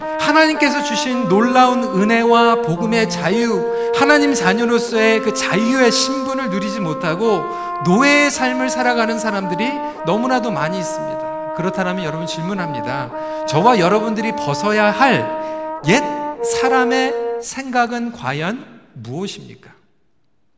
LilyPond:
\new Staff \with { instrumentName = "trombone" } { \time 4/4 \tempo 4 = 110 dis'4 d'4 c'2 | ais4 f4 ais2~ | ais4 c'2.~ | c'4~ c'16 f'2 dis'8.~ |
dis'4~ dis'16 d'4 dis'4.~ dis'16~ | dis'2. d'4 | dis'2 d'4 dis'4~ | dis'4 d'4 ais2 | }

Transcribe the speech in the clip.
하나님께서 주신 놀라운 은혜와 복음의 자유, 하나님 자녀로서의 그 자유의 신분을 누리지 못하고 노예의 삶을 살아가는 사람들이 너무나도 많이 있습니다. 그렇다면 여러분 질문합니다. 저와 여러분들이 벗어야 할 옛 사람의 생각은 과연 무엇입니까?